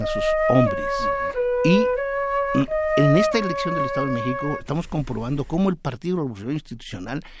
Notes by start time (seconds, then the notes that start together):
0.00 D#5
0.66 C#5
1.34 B4
1.96 C#5
2.68 D#5
3.31 C#5